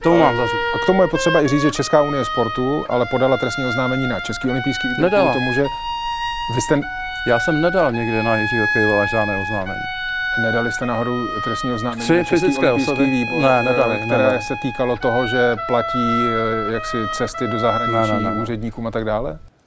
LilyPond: \new Staff \with { instrumentName = "oboe" } { \time 4/4 \tempo 4 = 104 ais'2 c''8 cis''8 dis''4~ | dis''4 f''2~ f''8. fis''16~ | fis''8. gis''4 ais''2 fis''16~ | fis''4.~ fis''16 gis''2~ gis''16~ |
gis''8. fis''2 dis''4~ dis''16~ | dis''8. gis''2.~ gis''16~ | gis''2 fis''4 e''4~ | e''4 dis''4 e''2 | }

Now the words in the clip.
To mám za zlý. A k tomu je potřeba i říct, že Česká unie sportu ale podala trestní oznámení na Český olympijský výbor. Nedala. tomu, že vy jste... Já jsem nedal někde na Jiřího Kejvola žádné oznámení. Nedali jste nahoru trestní oznámení Tři na fyzické osoby? výbor, ne, nedali, které nedali. se týkalo toho, že platí eh, jaksi cesty do zahraničí ne, ne, ne, úředníkům a tak dále?